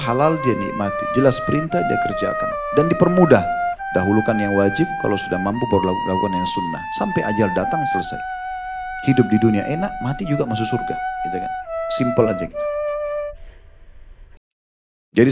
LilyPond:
\new Staff \with { instrumentName = "flute" } { \time 4/4 \tempo 4 = 144 c''2 d''4 dis''4 | f''4 dis''4 d''4 dis''4 | f''4 g''2.~ | g''4~ g''16 ais''2~ ais''8.~ |
ais''16 a''2 g''4 fis''8.~ | fis''1~ | fis''8 e''8 fis''2. | e''2 d''2 | }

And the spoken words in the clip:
halal dia nikmati, jelas perintah dia kerjakan dan dipermudah. Dahulukan yang wajib, kalau sudah mampu baru lakukan yang sunnah. Sampai ajal datang selesai. Hidup di dunia enak, mati juga masuk surga. Gitu kan. Simple aja gitu. Jadi